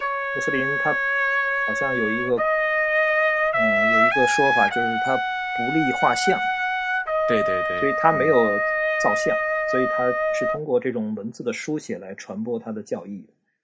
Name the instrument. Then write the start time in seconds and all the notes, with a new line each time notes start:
trumpet
0.00 C#5
2.37 D#5
3.52 E5
4.11 G#5
4.71 F#5
7.06 D#5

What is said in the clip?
穆斯林他好像有一个，呃，有一个说法，就是他不立画像，对对对，所以他没有造像，所以他是通过这种文字的书写来传播他的教义，